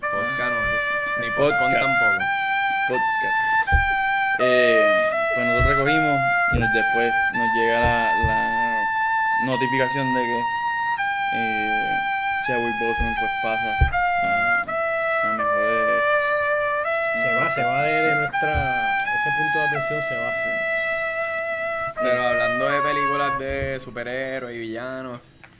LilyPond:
\new Staff \with { instrumentName = "trumpet" } { \time 4/4 \tempo 4 = 82 d''2 f''4 g''4 | a''4 g''4 dis''4 e''4 | f''4 g''4 a''2~ | a''4 ais''2 g''4~ |
g''4 gis''4 g''4 f''4 | e''4 d''2 e''4 | f''4 g''4 gis''4 e''4~ | e''2 dis''4 cis''4 | }